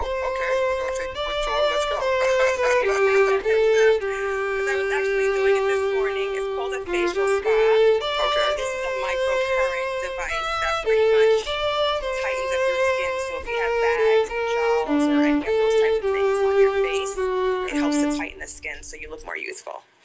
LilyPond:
\new Staff \with { instrumentName = "violin" } { \time 4/4 \tempo 4 = 105 c''2 d''4. c''8~ | c''8 b'8 g'4 a'4 g'4~ | g'1 | f'8 g'8 a'4 d''4 c''4~ |
c''2 e''4 a'4 | d''4 c''2~ c''8 ais'8~ | ais'8 a'8 ais'4 d'4 a'4 | g'2 fis'4 d'4 | }